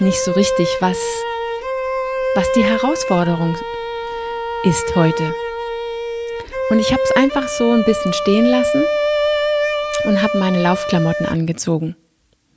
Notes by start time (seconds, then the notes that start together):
0.00 C5
0.80 A#4
1.61 C5
3.21 A#4
6.51 C5
7.29 D5